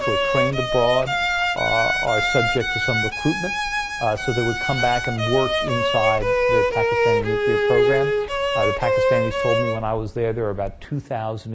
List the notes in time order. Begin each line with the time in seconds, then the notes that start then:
0.00 C#5
0.53 D#5
1.06 F5
1.56 F#5
2.07 F5
2.60 F#5
3.11 G#5
4.16 F#5
5.17 D#5
5.68 C#5
6.20 B4
6.71 A#4
7.24 G#4
8.28 C#5
8.80 C5
9.31 C#5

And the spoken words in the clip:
who are trained abroad, are subject to some recruitment. Uh, so they would come back and work inside the Pakistani nuclear program. Uh, the Pakistanis told me when I was there, there are about 2,000